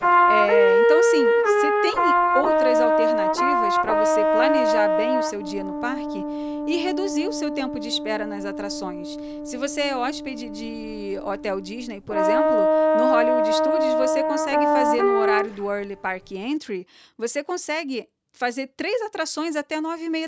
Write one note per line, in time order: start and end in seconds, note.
0.02 0.48 F4
0.48 1.44 A#4
1.45 1.93 G#4
1.96 2.44 F4
2.44 3.37 D#4
3.37 3.85 F4
3.89 5.33 D#4
5.33 12.10 D4
12.10 14.50 D#4
14.50 14.98 D4
14.98 15.46 G4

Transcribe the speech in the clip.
É, então, assim, você tem outras alternativas para você planejar bem o seu dia no parque e reduzir o seu tempo de espera nas atrações. Se você é hóspede de Hotel Disney, por exemplo, no Hollywood Studios, você consegue fazer no horário do Early Park Entry, você consegue fazer três atrações até nove e meia